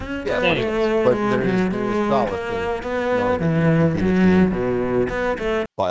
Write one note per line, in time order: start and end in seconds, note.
0.00 0.26 C#4
0.28 0.55 B3
0.55 1.11 A3
1.11 1.39 G#3
1.44 1.71 F#3
1.71 2.27 G#3
2.28 2.83 A#3
2.83 3.39 B3
3.39 3.96 E3
4.00 4.51 F#3
4.51 5.08 B2
5.09 5.37 B3
5.38 5.66 A3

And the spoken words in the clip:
Yeah, but, but there is there is solace in knowing that you you beat a team by